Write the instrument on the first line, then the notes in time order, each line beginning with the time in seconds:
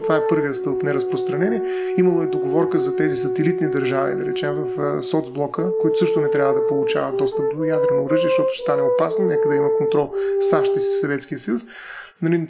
horn
0.00 A4
0.50 F#4
5.55 A4
7.08 G4
7.31 A4
7.56 B4
8.06 C5
8.59 B4
9.07 A4
10.10 G4